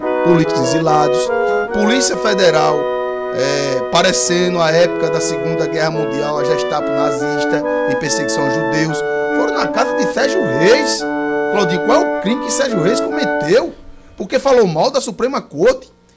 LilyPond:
<<
  \new Staff \with { instrumentName = "clarinet" } { \time 4/4 \tempo 4 = 142 b'4. cis''8 dis''4 f''4 | fis''4 dis''2.~ | dis''2. b'4~ | b'2 cis''4 d''4 |
e''4 fis''4 gis''4 a''4~ | a''4 fis''2 gis''4 | a''2 fis''2~ | fis''4 d''4 e''4 fis''4 | }
  \new Staff \with { instrumentName = "horn" } { \time 4/4 fis'4 gis'8 ais'8 b'2 | cis''4 b'2.~ | b'2~ b'8 a'8 gis'4~ | gis'2 a'4 b'4 |
a'2 b'4 cis''4~ | cis''4 a'2 b'4 | cis''2 a'2~ | a'4 b'4 a'2 | }
  \new Staff \with { instrumentName = "horn" } { \time 4/4 dis'4 e'4 fis'4 gis'4 | fis'1~ | fis'2. e'4~ | e'2. fis'4 |
e'4 d'2 e'4~ | e'4 d'2. | e'2 d'2~ | d'2 e'4 d'4 | }
  \new Staff \with { instrumentName = "bassoon" } { \time 4/4 b4 e4 b4 ais8 gis8 | ais4 b2.~ | b2 b,4 e4~ | e2 a4 b4 |
cis'4 d'4 b4 a4~ | a4 d4 d'8 cis'8 b4 | a2 d2 | d'4 b4 cis'4 d'4 | }
>>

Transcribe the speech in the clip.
políticos exilados, Polícia Federal é, parecendo a época da Segunda Guerra Mundial, a Gestapo nazista em perseguição a judeus, foram na casa de Sérgio Reis. Claudinho, qual é o crime que Sérgio Reis cometeu? Porque falou mal da Suprema Corte.